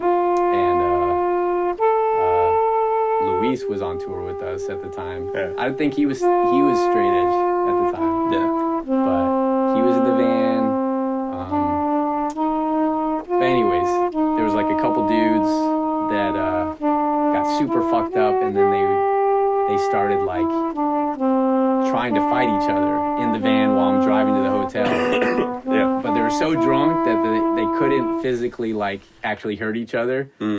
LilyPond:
\new Staff \with { instrumentName = "saxophone" } { \time 4/4 \tempo 4 = 68 f'2 a'2 | g'2. f'4~ | f'4 e'4 c'2~ | c'4 d'4 dis'4 f'4 |
dis'2. d'4 | e'8 fis'8 g'2 e'8 d'8 | c'4 d'4. c'4. | b4 c'8 d'8 e'2 | }